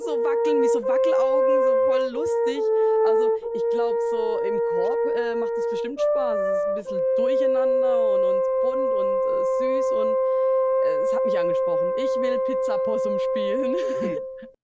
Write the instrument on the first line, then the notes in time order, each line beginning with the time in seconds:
horn
0.00 A#4
0.82 C5
2.13 A#4
2.54 A4
3.41 A#4
5.96 D5
6.85 C5